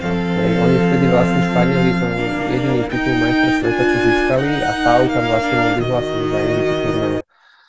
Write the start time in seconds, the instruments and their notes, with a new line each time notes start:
0.00 cello F3, viola C4, violin A4 F5
2.17 cello A#3, viola D4, violin A#4
2.90 viola D#4, cello D#4, violin G5
3.61 cello D4, viola F4, violin G#5
4.36 cello D#4, viola D#4, violin F#5
5.04 cello A#3, violin F5
5.42 viola D4
5.79 cello D#3, viola F#4, violin D#5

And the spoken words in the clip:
hej, oni vtedy vlastne Španieli to jediný titul majstra sveta, čo získali a Pau tam vlastne bol vyhlásený za MVP turnaja.